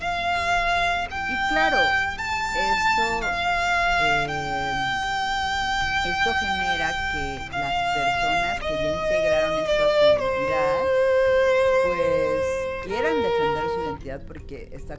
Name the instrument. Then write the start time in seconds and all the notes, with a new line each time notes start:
violin
0.00 F5
1.11 G5
2.17 A5
3.21 F5
4.28 G5
7.52 F5
8.61 D#5
9.67 D5
10.18 C5
12.89 A#4